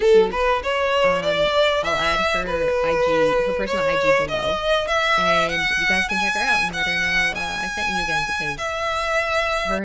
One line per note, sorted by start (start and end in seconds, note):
0.00 0.30 A4
0.31 0.62 B4
0.63 1.22 C#5
1.22 1.83 D5
1.83 2.44 E5
2.46 3.66 B4
3.66 4.27 C#5
4.28 4.87 D#5
4.87 5.48 E5
5.49 6.08 F#5
6.08 6.70 G#5
6.73 7.34 F#5
7.34 8.57 G#5
8.57 9.79 E5